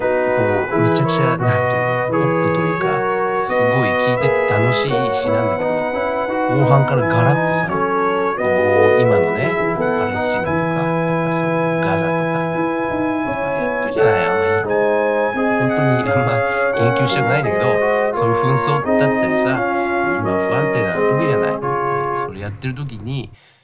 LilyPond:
<<
  \new Staff \with { instrumentName = "trumpet" } { \time 4/4 \tempo 4 = 86 b'4. cis''8 dis''4 cis''4~ | cis''4 dis''4 e''4 fis''4~ | fis''2 gis''4 cis''4 | dis''4 e''4 fis''4 gis''4~ |
gis''1 | fis''4 gis''4. fis''8 f''4 | fis''8 f''8 dis''4 cis''4 dis''4 | f''4 dis''2 cis''4 | }
  \new Staff \with { instrumentName = "horn" } { \time 4/4 fis'4 gis'8 ais'8 b'2 | ais'4 b'2 cis''4 | b'2. a'4 | fis'4 b'8 gis'8 a'8 b'4.~ |
b'2. cis''4~ | cis''4 c''4 dis''4 cis''4~ | cis''8 ais'8 c''4 ais'4 gis'8 fis'8 | f'4 ais'4 gis'2 | }
  \new Staff \with { instrumentName = "trombone" } { \time 4/4 dis'4 e'4 fis'4 gis'4 | fis'2 gis'4 fis'8 e'8 | dis'8 e'8 fis'8 dis'8 e'8 dis'8 cis'4 | b4. e'4 dis'8 e'4~ |
e'1 | a'4 dis'4 gis'2 | cis'4 gis'8 fis'8 f'4 dis'4 | cis'2 c'4 f'4 | }
  \new Staff \with { instrumentName = "tuba" } { \time 4/4 b4 e4 b,4 e4 | fis4 b4 ais8 gis8 ais8 b8~ | b8 cis'8 dis'8 b8 e4 fis4 | b8 a8 gis8 fis16 e16 b4 e4~ |
e2 e'8 dis'8 cis'8 b8 | a4 gis4 c'4 cis'4 | ais8 fis8 gis4 ais4 c'4 | cis'4 fis4 gis4 cis4 | }
>>